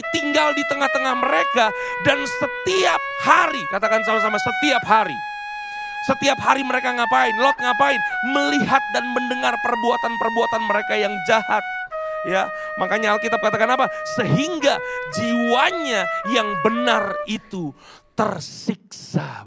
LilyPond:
\new Staff \with { instrumentName = "trumpet" } { \time 4/4 \tempo 4 = 111 e''4. dis''8 cis''4 b'4~ | b'4 cis''2 e''4 | fis''4 gis''2.~ | gis''4 a''4 gis''4 fis''4 |
gis''2 ais''2 | fis''2 dis''2~ | dis''2. b'4 | dis''4 e''4 cis''4 d''4 | }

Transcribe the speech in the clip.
tinggal di tengah-tengah mereka dan setiap hari, katakan sama-sama setiap hari. Setiap hari mereka ngapain? Lot ngapain? Melihat dan mendengar perbuatan-perbuatan mereka yang jahat. Ya, makanya Alkitab katakan apa? Sehingga jiwanya yang benar itu tersiksa,